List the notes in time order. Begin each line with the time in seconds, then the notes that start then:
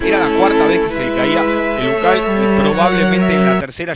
0.00 A3 C#4 E4 A4
0.88 G#3 E4 B4 E5
1.80 A3 A4 C#5
2.26 G3
2.72 F#3 A#4 F#5
3.20 E5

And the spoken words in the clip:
Era la cuarta vez que se le caía el bucal y probablemente en la tercera